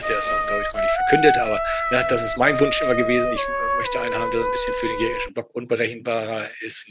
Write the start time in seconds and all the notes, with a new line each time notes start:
0.01 D#5
0.73 E5
0.95 F#5
1.43 E5
2.40 D#5
3.36 C#5
3.84 B4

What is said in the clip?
der ist auch, glaube ich, gar nicht verkündet, aber ne, das ist mein Wunsch immer gewesen. Ich möchte einen haben, der ein bisschen für den gegnerischen Block unberechenbarer ist.